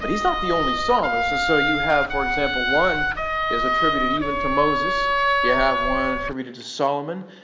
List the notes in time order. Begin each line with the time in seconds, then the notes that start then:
0.00 D#5
1.02 F5
2.09 F#5
3.16 D#5
4.20 C#5